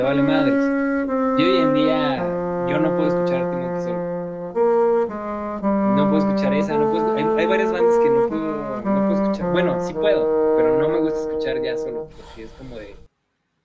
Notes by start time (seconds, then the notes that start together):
0.00 C#4
1.07 C4
2.16 F3
4.53 A#3
5.07 G#3
5.61 G3
6.68 A3
7.76 A#3
8.28 G#3
8.83 G3
9.40 F3
9.92 D#3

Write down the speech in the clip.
vale madres. Y hoy en día yo no puedo escuchar a Monkey solo. No puedo escuchar esa, no puedo, hay, hay varias bandas que no puedo, no puedo escuchar. Bueno, sí puedo, pero no me gusta escuchar ya solo, porque es como de